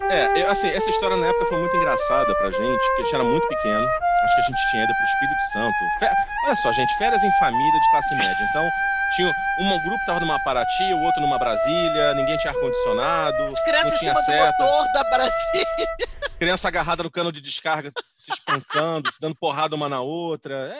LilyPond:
\new Staff \with { instrumentName = "flute" } { \time 4/4 \tempo 4 = 120 g'4. a'8 ais'4 c''4 | d''4 c''4 ais'4 dis''4 | f''4 g''2 gis''4 | g''8 gis''16 ais''16 gis''4 g''4 a''4 |
g''1~ | g''4 fis''2 e''4~ | e''4 b'4 cis''8 dis''8 e''4 | fis''2 e''2 | }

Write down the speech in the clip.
É, assim, essa história na época foi muito engraçada pra gente, porque a gente era muito pequeno. Acho que a gente tinha ido para o Espírito Santo. Olha só, gente, férias em família de classe média. Então, tinha um grupo estava numa Paraty, o outro numa Brasília, ninguém tinha ar-condicionado. Criança não tinha em cima seta. do motor da Brasília. Criança agarrada no cano de descarga, se espancando, se dando porrada uma na outra.